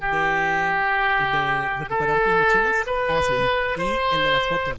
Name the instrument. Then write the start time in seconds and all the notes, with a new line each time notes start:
oboe
0.00 G4
1.89 A4
2.86 B4
3.77 C5